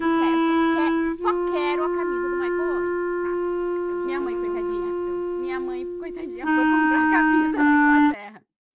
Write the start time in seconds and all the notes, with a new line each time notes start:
0.00 E4
1.16 F4
6.42 D#4
7.54 D4